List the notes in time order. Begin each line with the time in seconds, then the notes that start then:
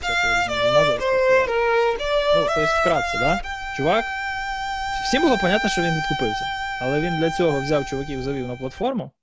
0.02 F5
0.48 D5
0.99 C5
1.46 A#4
1.99 D5
2.47 E5
2.93 F5
3.43 G5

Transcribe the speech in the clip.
всякого різного гімна зараз повпливає. Ну, тобто, вкратце, да? чувак, всім було понятно, що він відкупився. Але він для цього взяв чуваків, завів на платформу